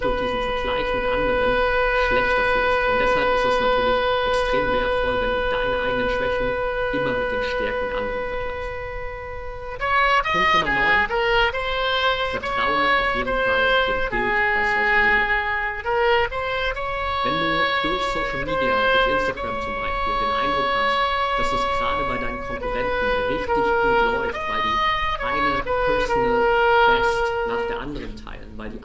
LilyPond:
\new Staff \with { instrumentName = "oboe" } { \time 4/4 \tempo 4 = 69 b'1~ | b'1~ | b'2.~ b'16 cis''8 dis''16~ | dis''16 gis'8 ais'8 c''4 cis''4 c''8.~ |
c''16 gis'2 ais'8 c''8 cis''8.~ | cis''4~ cis''16 c''4 cis''4.~ cis''16~ | cis''2 b'4 ais'4 | dis''4 cis''8 b'8 ais'2 | }